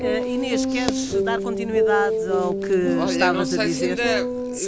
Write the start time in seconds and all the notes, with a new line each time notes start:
0.00 B3
0.50 C4
1.11 G3
1.73 A3
2.27 G3
2.83 C4
4.02 B3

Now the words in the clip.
Uh, Inês, queres dar continuidade ao que Olha, estavas a dizer? Se, ainda, se